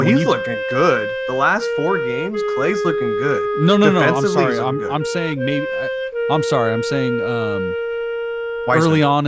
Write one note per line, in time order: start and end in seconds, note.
0.00 1.52 C5
1.56 2.31 A#4
2.31 4.96 G#4
4.96 5.34 A#4
5.36 6.12 C5
6.12 9.14 A#4